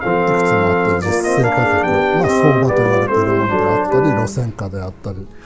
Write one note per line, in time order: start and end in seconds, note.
0.00 1.05 F3
0.00 1.03 C4
0.00 1.03 A4
0.00 1.01 F5
1.01 1.23 A#3
1.01 1.86 A#3
1.01 1.43 F4
1.01 1.22 D5
1.23 1.42 C4
1.23 1.43 D#5
1.42 2.23 D4
1.42 1.63 A#4
1.42 1.83 F5
1.63 1.83 G#4
1.83 2.26 B3
1.83 2.85 G4
1.83 2.23 G5
2.23 2.67 C4
2.23 2.66 C4
2.23 2.64 D#5
2.66 3.09 G3
2.66 3.07 B3
2.66 3.07 D5
2.89 3.09 F4
3.07 3.26 A3
3.07 3.48 C4
3.07 3.51 E4
3.07 3.89 C5
3.26 3.46 G3
3.48 3.90 F#3
3.48 4.29 D4
3.48 3.87 A4
3.87 4.31 G3
3.87 4.27 G4
3.87 4.31 B4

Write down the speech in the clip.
いくつもあって実勢価格、まあ、相場と言われているものであったり路線価であったり